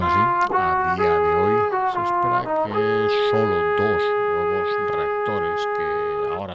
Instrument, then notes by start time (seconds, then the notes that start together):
trombone
0.00 F4
0.52 F#4
0.98 G#4
1.71 F#4
1.94 F4
2.44 D#4
2.73 G#4